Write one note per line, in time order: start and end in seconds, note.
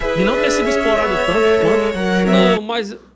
0.00 0.33 E4
0.00 1.28 G#4
0.00 0.65 B4
0.00 1.91 E5
0.34 0.65 D4
0.65 0.97 C#4
0.65 2.57 C#5
0.98 1.28 B3
1.28 1.61 A3
1.28 1.94 A4
1.63 1.94 G#3
1.93 2.57 F#3
1.93 2.57 A#4
1.93 2.25 F#5
2.26 2.57 E5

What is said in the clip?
De não ter sido explorado tanto quanto? Não, mas